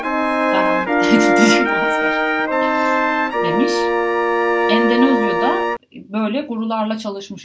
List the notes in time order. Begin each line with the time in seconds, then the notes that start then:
0.00 C4 D#4 C5 G#5
0.85 D4 F4 A#4 F5
1.65 D#4 G5
2.46 C4 C5 A5
3.30 A#3 F4 D5 A#5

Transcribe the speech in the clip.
Karanlıktaydım diyecektim az kalsın. Demiş. Endenözyo da böyle gurularla çalışmış.